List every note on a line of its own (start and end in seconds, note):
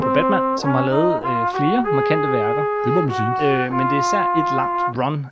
0.00 0.62 C4
0.63 0.90 C#4
0.90 1.21 D#4
1.23 1.54 F4
1.54 1.84 F#4
1.84 3.08 G#4
3.08 3.70 F#4
3.70 4.93 F4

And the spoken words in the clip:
på Batman, som har lavet øh, flere markante værker. Det må man sige. Øh, men det er især et langt run